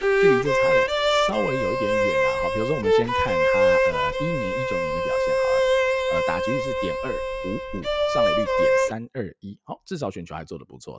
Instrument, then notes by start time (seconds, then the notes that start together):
violin
0.01 G4
0.45 C5
0.88 D5
1.32 C5
2.82 A4
3.07 B4
3.27 C5
3.92 B4
4.12 C5
7.83 D5
8.46 C5